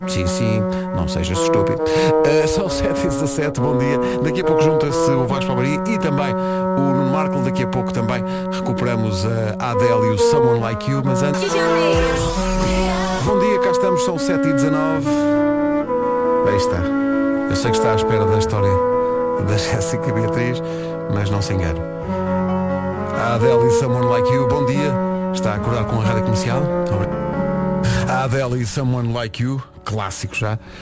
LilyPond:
\new Staff \with { instrumentName = "bassoon" } { \time 4/4 \tempo 4 = 68 fis4. e8 dis4 cis4 | b,4 dis8 e8 fis2~ | fis2. b8 ais8 | gis8 fis8 e4 fis4 b4 |
cis'4 d'4 b4 cis'4 | a4 b4 e2~ | e4 fis4 gis8 ais8 b4 | fis4 gis8 fis8 f4 fis4 | }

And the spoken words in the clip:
Sim, sim, não sejas estúpido. Eh, são 7 e 17 bom dia. Daqui a pouco junta-se o Vasco Palmarim e também o Nuno Marco. Daqui a pouco também recuperamos a Adele e o Someone Like You. Mas antes. Bom dia, cá estamos, são 7 e 19 Aí está. Eu sei que está à espera da história da Jéssica Beatriz, mas não se engane. A Adele e Someone Like You, bom dia. Está a acordar com a rádio comercial. Obrigado. A Adele e Someone Like You, clássico já,